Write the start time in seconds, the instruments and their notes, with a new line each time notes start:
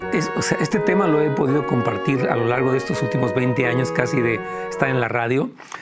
0.00 tuba F#3, trombone F#4, horn A#4, trumpet C#5
0.70 tuba G#3, trombone D#4, horn G#4, trumpet B4
1.44 tuba A#3, trombone C#4, horn F#4, trumpet C#5
2.14 tuba B3, trombone B3, trumpet D#5
2.55 tuba A#3, trombone C#4
2.90 tuba G#3, trombone D#4, horn B4
3.26 tuba F#3
3.59 tuba E3, trombone G#4, trumpet C#5
4.33 tuba F#3, trombone F#4, horn A#4
4.71 trombone E4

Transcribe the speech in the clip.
este tema lo he podido compartir a lo largo de estos últimos 20 años casi de estar en la radio,